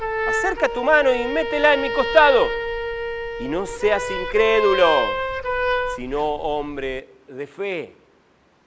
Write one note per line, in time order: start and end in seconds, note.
0.00 0.54 A4
0.56 3.79 A#4
3.79 4.33 B4
4.34 5.42 C5
5.43 5.98 B4